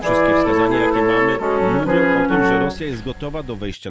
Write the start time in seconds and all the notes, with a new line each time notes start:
0.00 E3 E4 G#4 D5
0.44 A3 A4 C#5
0.70 G#4 B4
0.92 A4 C#5
1.38 G#3 C#4 F#4 A4
1.60 F#3
1.82 F3 C#4 G#4 B4
2.28 F#3 F#4 A4